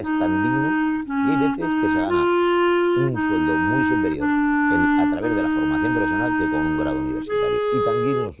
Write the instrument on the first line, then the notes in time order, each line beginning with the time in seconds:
clarinet
0.00 D#4
1.04 C#4
1.58 D#4
2.06 F4
3.11 D#4
4.17 D4
5.19 D#4
7.26 G#4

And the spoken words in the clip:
es tan digno y hay veces que se gana un sueldo muy superior a través de la formación profesional que con un grado universitario. Y tan dignos